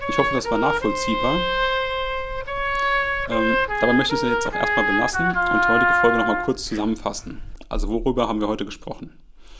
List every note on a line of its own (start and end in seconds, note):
0.00 0.41 C#5
0.44 0.81 A#4
0.81 2.44 C5
2.46 3.28 C#5
3.30 3.68 C5
3.68 4.08 G#4
4.08 4.49 A#4
4.51 5.13 G#4
5.13 5.33 F#4
5.33 6.56 F4